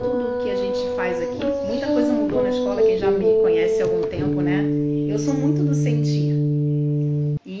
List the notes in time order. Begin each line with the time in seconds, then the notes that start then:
0.00 B3
1.39 C#4
1.84 D4
2.32 B3
2.76 A3
3.01 G3
3.21 A3
4.18 D3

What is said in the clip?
tudo que a gente faz aqui, muita coisa mudou na escola, quem já me conhece há algum tempo, né? Eu sou muito do sentir. E